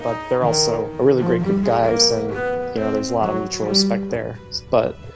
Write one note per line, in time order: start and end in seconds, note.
0.00 0.42 D#4
0.42 1.19 D#3
1.20 1.42 F3
1.43 1.62 G3
1.62 1.84 G#3
1.86 2.30 A#3
2.34 2.76 B3
2.76 3.20 C4
3.21 3.65 F#3
3.66 4.10 G3